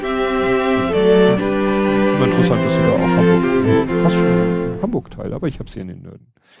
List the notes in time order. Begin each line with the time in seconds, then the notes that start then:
0.00 C4 G4 E5
0.88 F#3 A3 A4 D5
1.36 G3 D4 G4 B4
2.28 F3
2.50 E3 C4 C5
2.96 F3 F4 A#4
3.18 A4
3.41 C3 G4
3.64 E4 A4
3.86 F3 A3 C4 F4